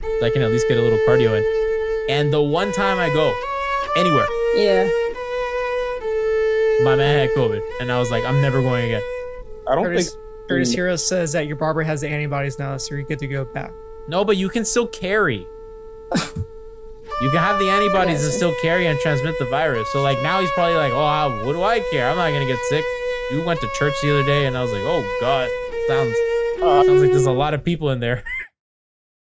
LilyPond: \new Staff \with { instrumentName = "viola" } { \time 4/4 \tempo 4 = 70 a'2. b'4 | cis''8 d''8 ais'4 b'4 a'4~ | a'4 b'2 a'4~ | a'1~ |
a'1 | d''4 b'2 cis''4~ | cis''4 b'2~ b'8 cis''8~ | cis''8 b'4. ais'4 fis'4 | }